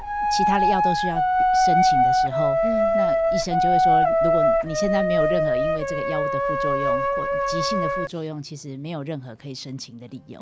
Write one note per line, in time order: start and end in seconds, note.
0.00 1.13 G#5
1.13 2.28 F#5
2.29 3.45 E5
3.48 4.05 F#5
4.05 4.63 E5
4.65 5.78 D#5
5.78 8.07 C#5